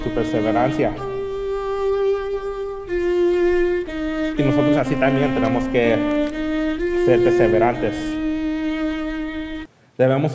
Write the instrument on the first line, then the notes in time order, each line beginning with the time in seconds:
viola
0.00 D#4
0.97 G4
2.88 F4
3.87 D#4
4.35 D4
4.83 C4
5.83 D4
6.32 D#4
6.78 F4
7.72 D#4